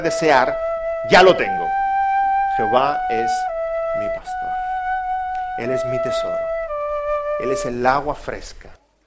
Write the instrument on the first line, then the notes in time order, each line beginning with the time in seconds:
flute
0.00 E5
1.41 G5
2.78 F#5
3.48 E5
4.24 F#5
5.61 E5
6.67 D5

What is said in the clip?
desear ya lo tengo. Jehová es mi pastor. Él es mi tesoro. Él es el agua fresca.